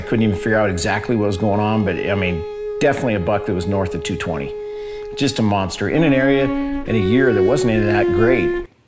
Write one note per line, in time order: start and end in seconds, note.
0.00 5.91 G#4
5.93 6.84 C#4
6.87 7.72 F#4
7.72 8.63 F4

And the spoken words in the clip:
couldn't even figure out exactly what was going on, but I mean, definitely a buck that was north of 220. Just a monster in an area in a year that wasn't even that great.